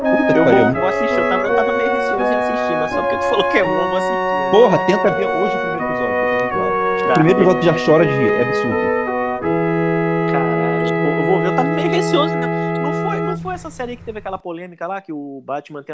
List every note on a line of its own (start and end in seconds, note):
0.00 0.73 C4
0.00 0.72 D#4
0.00 0.74 D#5
0.00 0.35 G#5
0.35 0.71 F#5
0.73 1.09 C#4
0.73 1.45 G#4
0.73 2.18 C#5
0.73 1.44 E5
1.09 1.45 B3
1.44 2.16 A#3
1.44 2.91 F#4
1.44 2.16 F#5
2.16 2.89 B3
2.16 2.90 D#5
2.16 3.61 G#5
2.90 3.63 C#4
2.90 3.63 F4
2.90 5.78 C#5
3.61 5.08 F#3
3.61 7.96 F#4
3.61 5.05 A#5
5.05 5.78 A#3
5.05 5.77 F#5
5.78 6.51 B3
5.78 6.51 B4
5.78 6.50 D#5
6.50 7.25 F#3
6.50 7.23 A#4
6.50 7.23 C#5
7.23 7.97 B3
7.23 13.37 B4
7.23 9.42 D#5
7.96 8.69 G#3
7.96 8.68 G#4
8.69 9.41 B3
8.69 9.06 A4
9.06 9.41 F#4
9.41 13.39 E3
9.41 13.39 G#4
9.41 13.40 E5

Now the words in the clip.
Puta que Eu pariu. vou, vou assistir. Eu tava, eu tava meio receoso em assistir, mas só porque tu falou que é bom, eu vou assistir. agora. Porra, tenta ver hoje o primeiro episódio, depois me fala. Tá, o primeiro episódio tu beleza. já chora de rir, é absurdo. Caralho, eu vou, eu vou ver. Eu tava meio receoso mesmo. Não foi, não foi essa série que teve aquela polêmica lá, que o Batman tem